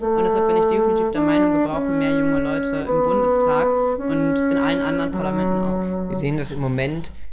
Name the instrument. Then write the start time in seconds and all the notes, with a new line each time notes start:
bassoon
0.00 A3
1.13 D4
1.71 C#4
2.85 B3
3.97 C#4
5.11 F#3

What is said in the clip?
Und deshalb bin ich definitiv der Meinung, wir brauchen mehr junge Leute im Bundestag und in allen anderen Parlamenten auch. Wir sehen das im Moment,